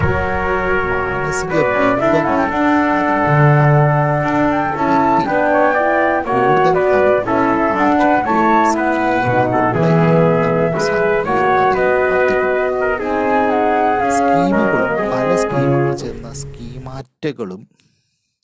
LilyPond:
<<
  \new Staff \with { instrumentName = "flute" } { \time 4/4 \tempo 4 = 120 cis''2. d''4 | e''8 fis''16 g''16 fis''2.~ | fis''4 g''8 a''4 g''4.~ | g''8 fis''4 d''4 e''4 fis''8~ |
fis''8 a''4 fis''2 e''8~ | e''2~ e''8 fis''4 dis''8~ | dis''2 gis''4 fis''4 | f''4 dis''2 cis''4 | }
  \new Staff \with { instrumentName = "trumpet" } { \time 4/4 ais'2. b'4 | a'1~ | a'2~ a'8 b'8 cis''8 d''8~ | d''8 cis''4 b'4 a'4. |
b'8 cis''4 b'4. a'8 gis'8~ | gis'4. b'4 cis''4 b'8~ | b'4. ais'8 gis'2~ | gis'4 ais'4 gis'2 | }
  \new Staff \with { instrumentName = "horn" } { \time 4/4 fis'1 | e'4 d'2.~ | d'4. e'4 d'4 e'8~ | e'8 fis'2 e'4 d'8~ |
d'8 e'2 dis'4 b8~ | b4. gis'4 fis'4.~ | fis'2 dis'2 | cis'4. c'16 ais16 c'4 f'4 | }
  \new Staff \with { instrumentName = "double bass" } { \time 4/4 fis2. b8 cis'8 | d'8 cis'8 d'4. d4.~ | d8 d'4 cis'4 b4.~ | b8 ais4 b4 cis'4 d'8~ |
d'8 a4 b4 b,4 e8~ | e4. gis4 ais4 b8~ | b2 c'2 | cis'4 fis4 gis4 cis4 | }
>>